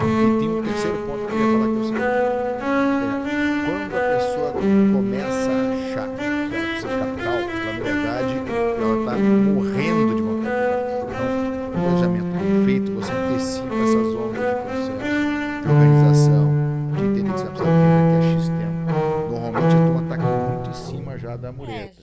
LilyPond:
\new Staff \with { instrumentName = "double bass" } { \time 4/4 \tempo 4 = 92 a4 gis4 a4 b4 | cis'4 d'4 b4 g4 | c'4. d'8 e'8 c'8 f'8 e'8 | d'8 c'8 ais8 a8 g4 a4 |
b4 c'4 f4 g4 | c'4 a4 b8 c'8 d'4 | d2 g8 fis8 e4~ | e4 dis4 e4 b,4 | }